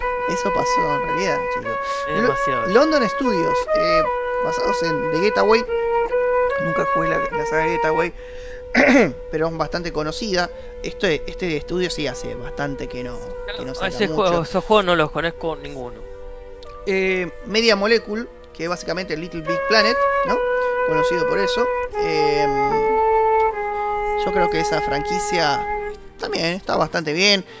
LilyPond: \new Staff \with { instrumentName = "flute" } { \time 4/4 \tempo 4 = 74 b'2 cis''2 | b'8 dis''8 b'2 ais'8 b'8 | cis''4 ais'4 b'2~ | b'1~ |
b'1~ | b'1 | cis''4 b'2 gis'4 | a'4 gis'2. | }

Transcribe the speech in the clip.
Eso pasó en realidad, chicos. Demasiado. London Studios, eh, basados en The Getaway. Nunca jugué la, la saga Getaway, pero es bastante conocida. Este, este estudio sí hace bastante que no, que no saca Ese mucho. juego, esos juegos no los conozco ninguno. Eh, Media Molecule, que es básicamente Little Big Planet, ¿no? Conocido por eso. Eh, yo creo que esa franquicia también está bastante bien.